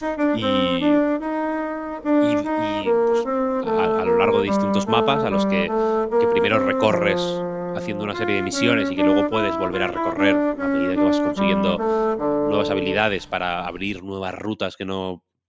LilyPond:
\new Staff \with { instrumentName = "bassoon" } { \time 4/4 \tempo 4 = 148 dis'8 d'8 c'4 d'4 dis'4~ | dis'4 d'4 dis'4 ais4 | c'4 a4 ais4 g4 | a4 g4 a4 ais4 |
c'4 f2. | f'4 cis'4 d'4 e'4 | f'8 e'8 d'4 cis'4 d'4 | g4 a4 d2 | }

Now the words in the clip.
y, y, y, pues a, a lo largo de distintos mapas a los que, que primero recorres haciendo una serie de misiones y que luego puedes volver a recorrer a medida que vas consiguiendo nuevas habilidades para abrir nuevas rutas que no,